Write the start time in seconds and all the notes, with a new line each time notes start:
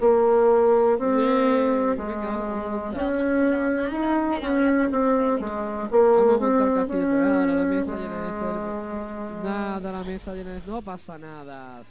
0.00 A#3
0.98 C4
1.97 G#3
2.94 C#4
3.91 D#4
4.41 C#4
4.91 C4
5.39 G#3
5.91 A#3
6.38 C4
6.87 C#4
7.86 G#3